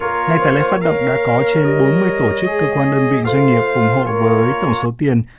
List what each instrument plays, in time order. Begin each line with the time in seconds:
0.00 tuba A#3, trombone F4, horn A#4, trumpet C#5
0.39 horn C5
0.81 trombone A#4, horn C#5, trumpet F5
1.62 tuba G3, trumpet D#5
2.40 tuba G#3, trombone G#4
3.24 tuba A3, trombone F4, horn C5, trumpet F5
4.05 tuba A#3, horn A#4, trumpet C#5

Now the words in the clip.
Ngay tại lễ phát động đã có trên 40 tổ chức cơ quan đơn vị doanh nghiệp ủng hộ với tổng số tiền